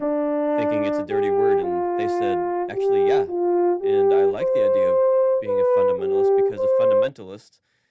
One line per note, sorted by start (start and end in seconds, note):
0.00 1.09 D4
1.09 1.62 G4
1.62 2.71 F4
2.72 3.27 G4
3.27 3.80 F4
3.80 4.34 G4
4.38 5.45 C5
5.45 5.98 B4
5.98 6.52 G4
6.56 7.09 C5